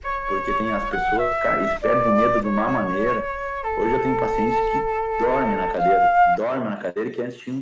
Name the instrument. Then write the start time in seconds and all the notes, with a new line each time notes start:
flute
0.03 C#5
0.91 F#5
1.18 E5
1.82 D5
2.43 C#5
3.63 A4
5.76 F5